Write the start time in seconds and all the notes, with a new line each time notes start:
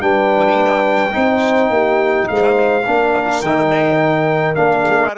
0.00 G3 D4 B4 G5
1.12 C4 D#4 C5
1.69 A#3 G4
2.27 G#3 C5 F5
2.85 A#3 D4 A#4
3.41 D#3 D#4 G5
4.55 A#3 D4 F5
4.80 G#4